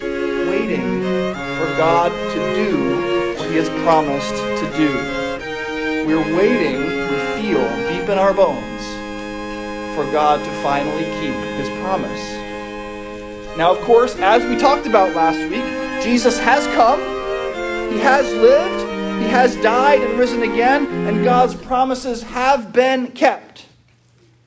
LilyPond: <<
  \new Staff \with { instrumentName = "violin" } { \time 4/4 \tempo 4 = 89 cis''4. dis''8 f''4 dis''4 | cis''4 dis''2 f''4 | g''4 gis''4 f''4 g''4 | gis''1~ |
gis''1 | dis''4 f''4 g''4 gis''4 | g''8 f''8 dis''4 f''8 dis''8 d''4 | dis''4 c''4 ais'4 gis'4 | }
  \new Staff \with { instrumentName = "violin" } { \time 4/4 gis'4 ais'8 c''8 cis''4 c''4 | ais'4 gis'8 ais'8 c''4 cis''8 c''8 | ais'4 c''4 gis'4 ais'4 | c''1~ |
c''1~ | c''4 ais'2 c''4 | d''4 c''2 ais'4~ | ais'4 gis'4 f'2 | }
  \new Staff \with { instrumentName = "viola" } { \time 4/4 f'4 fis'4 gis'4. fis'8 | f'4 dis'4 gis'2 | dis'2 cis'2 | dis'1~ |
dis'1 | gis'4 f'4 dis'2 | d'4 g'4 f'2 | dis'2 cis'4 c'4 | }
  \new Staff \with { instrumentName = "cello" } { \time 4/4 cis'4 fis4 cis4 gis4 | ais4 c'4 gis4 cis'4 | dis'4 gis4 cis'8 c'8 ais4 | gis1~ |
gis1~ | gis4 d'4 dis'4 c'4 | b4 c'8 ais8 a4 ais8 gis8 | g4 gis4 ais4 f4 | }
>>